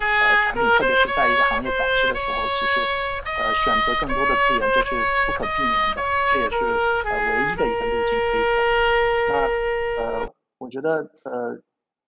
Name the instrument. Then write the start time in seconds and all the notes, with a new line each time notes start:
oboe
0.00 G#4
0.55 A#4
0.81 C5
1.06 C#5
1.64 C5
2.14 C#5
3.25 D#5
4.08 C#5
4.60 C5
4.84 C#5
5.42 D#5
5.96 C#5
6.51 A#4
7.04 G#4
7.57 A#4